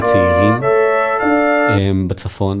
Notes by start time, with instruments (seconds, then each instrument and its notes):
0.00 tuba A#3, trombone F4, trumpet D5, horn D5
0.59 tuba A3, trombone A4, horn C#5, trumpet E5
1.19 tuba D4, horn D5, trumpet F5